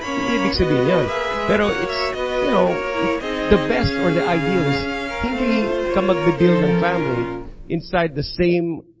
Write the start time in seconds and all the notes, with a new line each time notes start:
0.00 A#3 C#4 C#5 B5
0.54 B3 F#4 B4 D#5
1.03 A#3 G#4 E5
1.33 G#3
1.60 A#3 F#4 C#5 F#5
1.88 E5
2.13 B3 B4 D#5
2.65 A#3 A#4 C#5
2.94 E4
3.20 C4 D#4 G#4 D#5
3.69 C#4 F5
3.77 C#4
4.28 C#3
4.79 C#4
5.09 A#4
5.30 A3 C4 C5
5.61 F4
5.88 A#3 C#5
6.12 A#4
6.37 F3 D#4 A4 C5
6.65 C#4 A#4
6.91 A#2 F4